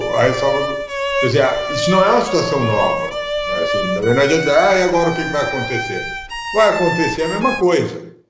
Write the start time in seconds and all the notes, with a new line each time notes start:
0.00 D5
0.87 C#5
1.34 D5
2.25 C#5
3.11 D5
4.02 F#5
4.94 G5
6.29 A#5
6.71 A5
7.18 A#5
7.41 G#5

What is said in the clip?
A ressalva, então, isso não é uma situação nova. Né? Assim, não adianta dizer, ah, e agora o que vai acontecer? Vai acontecer a mesma coisa